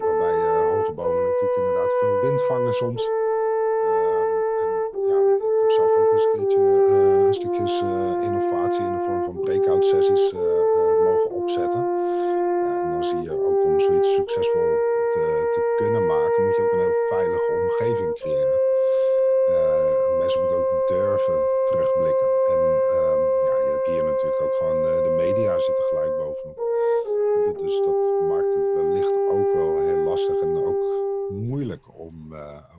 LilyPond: \new Staff \with { instrumentName = "horn" } { \time 4/4 \tempo 4 = 61 a'4 b'2 a'4~ | a'4 g'8 a'4 g'4 f'8~ | f'4. g'4 a'4 f'8~ | f'4. g'4 ais'4.~ |
ais'2~ ais'8 c''4.~ | c''1~ | c''2. ais'8 gis'8 | g'1 | }